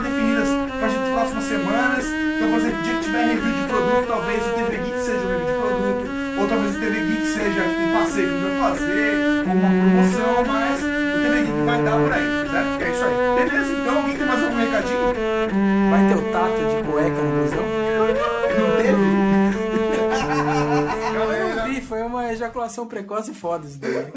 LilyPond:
\new Staff \with { instrumentName = "cello" } { \time 4/4 \tempo 4 = 89 cis'4 c'4 cis'4 dis'4 | e'8 dis'8 cis'8 b8 ais4 b4~ | b4 cis'4 dis'4 e'4 | cis'4 d'4 fis4 b8 cis'8 |
d'4 d4 d'8 cis'8 b4 | cis'4 d'8 cis'8 b8 a8 g4 | a4 d4 a4 ais8 a8 | g4 a4 d4 a4 | }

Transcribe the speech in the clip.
definidas a partir das próximas semanas. Então, por exemplo, o dia que tiver review de produto, talvez o TV Geek seja um review de produto, ou talvez o TV Geek seja tipo um passeio que a gente vai fazer, ou uma promoção, mas o TV Geek vai estar por aí, certo? É isso aí. Beleza, então, alguém tem mais algum recadinho? Vai ter o tato de cueca no busão? Não teve? Eu não vi, foi uma ejaculação precoce foda isso daí.